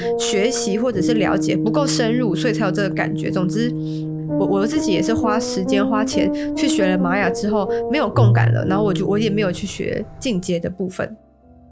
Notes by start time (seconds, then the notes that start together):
0.00 A#3
0.94 D#3
4.28 D4
4.75 D#4
5.20 B3
5.65 C4
6.12 D4
6.55 D#4
6.78 D4
6.99 C4
7.22 A#3
7.44 G#3
7.65 A#3
8.15 A#2
8.60 D#3